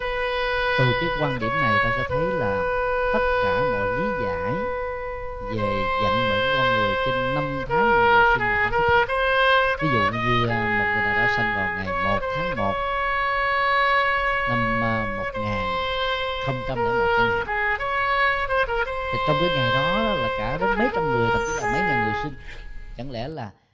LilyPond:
\new Staff \with { instrumentName = "oboe" } { \time 4/4 \tempo 4 = 86 b'2 cis''4 b'4~ | b'1 | c''2. ais'4 | gis'8 ais'8 c''4 cis''8 dis''8 gis'4~ |
gis'4 cis''8 c''8 cis''2~ | cis''2 c''2 | ais'4 gis'8 cis''4 c''16 ais'16 c''4~ | c''4. ais'16 gis'16 ais'4 gis'4 | }